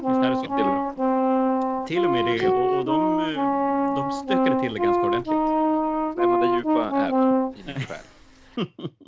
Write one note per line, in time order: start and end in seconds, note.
0.00 0.45 C4
0.45 0.92 C#4
0.94 1.89 C4
1.90 2.36 F4
2.36 2.83 F#4
2.83 3.30 D#4
3.30 4.23 C#4
4.23 4.71 C4
4.74 5.21 F4
5.23 6.14 D#4
6.14 6.61 F4
6.61 6.85 D#4
6.87 7.08 C#4
7.08 7.55 C4